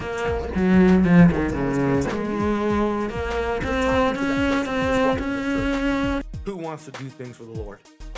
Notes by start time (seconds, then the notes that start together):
0.00 A#3
0.55 F#3
1.04 F3
1.31 D#3
1.53 C#3
2.11 G#3
3.09 A#3
3.63 C4
4.15 C#4
4.65 C4
5.18 C#4